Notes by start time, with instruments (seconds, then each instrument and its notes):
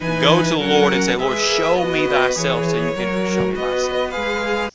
0.00 cello E3, viola D#4, violin B4 G#5
0.57 cello F#3, viola C#4, violin A#4 F#5
1.18 cello G#3, viola G#4, violin B4 E5
1.46 cello A#3
1.76 cello B3, viola F#4, violin D#5
2.34 cello E3, viola G#4, violin C#5
2.94 cello F#3, viola F#4, violin A#4
3.55 cello B3, violin B4 D#5
4.10 cello G#3, viola G#4, violin F5